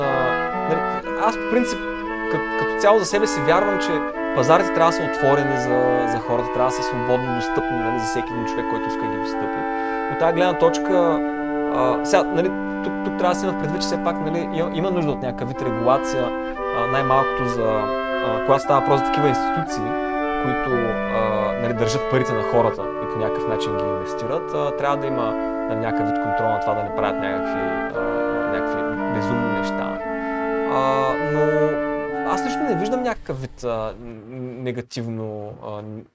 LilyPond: <<
  \new Staff \with { instrumentName = "flute" } { \time 4/4 \tempo 4 = 58 e''4 b'4 cis''4 d''4 | e''4 fis''8 g''8 a''4 g''4 | a''4 g''4 fis''2 | g''1~ |
g''4 e''4 g''4 fis''4 | e''2 d''2 | e''4 f''4 e''4 d''4 | e''2 d''4 fis''4 | }
  \new Staff \with { instrumentName = "oboe" } { \time 4/4 gis'8 a'8 b'4 a'4 gis'4 | a'2 b'2 | a'1 | b'2. c''4 |
d''4 c''4 e''4 d''4~ | d''4 cis''4 a'2~ | a'2~ a'8 g'8 f'4 | ais'4 a'2. | }
  \new Staff \with { instrumentName = "clarinet" } { \time 4/4 b4 e'2 d'4 | e'4 d'8 e'8 fis'4 e'4~ | e'2 d'2~ | d'2. e'4 |
g'4. fis'8 e'4 fis'8 a'8 | b'4 a'8 g'8 fis'2 | e'4 d'4 cis'4 d'4~ | d'4 cis'4 d'4 cis'4 | }
  \new Staff \with { instrumentName = "bassoon" } { \time 4/4 e8 fis8 gis4 a4 b4 | cis'4 d'4 dis'4 e'4 | cis'2 d'4 d4 | g2. c'4 |
b4 c'4 cis'4 d'4 | g4 a4 d2 | cis'4 d'4 a4 ais8 a8 | g4 a4 d2 | }
>>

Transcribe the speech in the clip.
А, нали, аз по принцип като, като цяло за себе си вярвам, че пазарите трябва да са отворени за, за хората, трябва да са свободно достъпни нали, за всеки един човек, който иска да ги достъпи. От тази гледна точка, а, сега, нали, тук, тук трябва да се има предвид, че все пак нали, има нужда от някакъв вид регулация, а, най-малкото за, а, когато става въпрос за такива институции, които а, нали, държат парите на хората и по някакъв начин ги инвестират, а, трябва да има нали, някакъв вид контрол на това да не правят някакви, а, а, някакви безумни неща. А, но аз лично не виждам някакъв вид а, негативно, а,